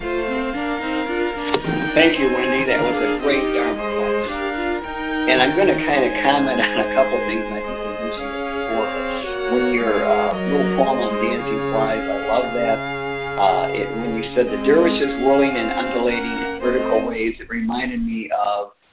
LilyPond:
<<
  \new Staff \with { instrumentName = "violin" } { \time 4/4 \tempo 4 = 112 f''2. g''4 | gis''4 f''4 dis''2 | f''4 g''2 gis''4~ | gis''2~ gis''16 dis''4 f''8.~ |
f''4~ f''16 fis''4 f''4 dis''8.~ | dis''4~ dis''16 f''2~ f''8.~ | f''2. dis''4 | f''2 fis''4 dis''4 | }
  \new Staff \with { instrumentName = "violin" } { \time 4/4 c''4 ais'2. | c''4 ais'8 gis'8 g'4 c''4 | ais'2. c''4~ | c''2.~ c''16 cis''8.~ |
cis''1~ | cis''16 c''4 cis''4 gis'4.~ gis'16~ | gis'1~ | gis'2 ais'4 c''4 | }
  \new Staff \with { instrumentName = "viola" } { \time 4/4 f'8 c'8 d'8 dis'8 f'8 d'8 dis'4~ | dis'4 d'4 dis'4 gis'4 | g'8 f'8 dis'2.~ | dis'2~ dis'16 gis'4.~ gis'16~ |
gis'4~ gis'16 fis'4 gis'4 ais'8.~ | ais'16 gis'2 cis'4.~ cis'16~ | cis'2. c'4 | cis'2. c'4 | }
  \new Staff \with { instrumentName = "cello" } { \time 4/4 a4 ais8 c'8 d'8 ais8 dis'8 d'8 | c'4 ais4 c'8 ais8 gis4 | d'4 dis'4 dis4 gis4~ | gis2.~ gis16 cis'8.~ |
cis'16 c'4 ais4 gis4 fis8.~ | fis16 gis4 cis4 cis'4 cis8.~ | cis2. gis4 | cis'4 c'4 ais4 a4 | }
>>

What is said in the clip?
Thank you, Wendy. That was a great Dharma glimpse. And I'm going to kind of comment on a couple things, and I think we mentioned this before, but when your uh, little poem on dancing flies, I love that. Uh, it, when you said the dervishes whirling and undulating in vertical waves, it reminded me of